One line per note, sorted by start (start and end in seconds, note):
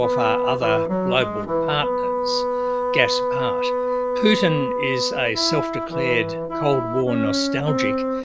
0.00 0.59 B3
0.60 0.88 E3
0.88 1.17 F#3
1.18 1.45 G#3
1.45 1.75 E3
1.79 5.32 B3
5.33 5.90 E4
5.90 6.48 E3
6.48 7.05 E4
7.05 7.63 C#4
7.65 8.24 C4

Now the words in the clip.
offer other global partners, gas apart. Putin is a self declared Cold War nostalgic